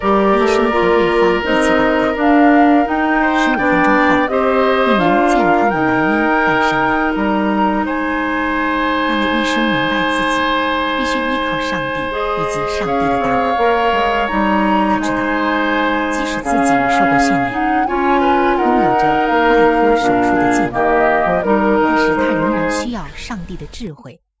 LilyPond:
<<
  \new Staff \with { instrumentName = "flute" } { \time 4/4 \tempo 4 = 84 d''2 dis''4 f''4 | g''2 dis''4 f''4 | g''2 ais''4 gis''4~ | gis''1~ |
gis''4 dis''4 f''2 | ais''4 gis''2 f''4~ | f''8 fis''8 gis''4 fis''4 f''4~ | f''4 dis''4 ais'4 c''4 | }
  \new Staff \with { instrumentName = "oboe" } { \time 4/4 ais'1~ | ais'8 c''8 d''4 c''4. ais'8~ | ais'2. c''4~ | c''1~ |
c''2 cis''2~ | cis''4 c''2 gis'4~ | gis'4 cis''8 b'8 ais'2~ | ais'8 gis'8 g'4 ais'4. gis'8 | }
  \new Staff \with { instrumentName = "clarinet" } { \time 4/4 g'4 f'4 dis'4 d'4 | dis'4 d'4 g'4 f'4 | dis'1~ | dis'1~ |
dis'4 gis'2 ais'4 | dis'2. cis'4~ | cis'8 dis'8 f'4. dis'4. | d'4 ais4 dis'2 | }
  \new Staff \with { instrumentName = "bassoon" } { \time 4/4 g8 a8 ais4 c'4 d'4 | dis'4 b4 c'4 d'4 | dis'2 g4 gis4~ | gis1~ |
gis2 cis'8 c'8 ais8 gis8 | g4 gis2 cis4~ | cis4 cis'4 dis'4 ais4 | ais,4 dis8. f16 g8 dis8 gis4 | }
>>